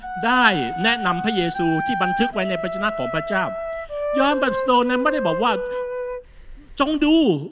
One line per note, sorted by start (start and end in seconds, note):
0.00 1.53 F#5
1.53 2.31 G5
2.32 3.87 E5
3.89 4.28 D5
4.29 4.68 C5
4.69 5.05 B4
5.05 5.44 C5
5.45 6.23 B4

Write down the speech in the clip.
ได้แนะนำพระเยซูที่บันทึกไว้ในพระวจนะของพระเจ้ายอห์นบัพติสโตนั้นไม่ได้บอกว่าจงดู